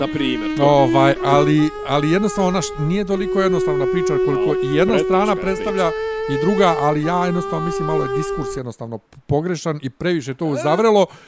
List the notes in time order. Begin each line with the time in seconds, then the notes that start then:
0.00 D#4
0.76 E4
1.15 F#4
1.57 G#4
3.12 F#4
5.44 A4
7.02 G4